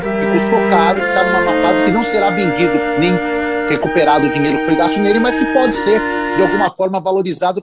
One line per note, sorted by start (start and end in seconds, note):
0.00 0.97 G3
0.00 0.96 G4
0.00 0.95 A#4
0.00 0.95 E5
0.95 1.92 A3
0.95 1.46 F4
0.95 1.92 C5
0.95 3.80 F5
1.46 1.91 D#4
1.91 3.81 A#3
1.91 3.81 D4
1.91 6.68 A#4
3.81 5.71 D#4
3.81 5.74 D#4
3.81 5.25 G5
5.25 5.73 G#5
5.73 6.68 D4
5.73 6.68 F4
5.73 6.68 A#5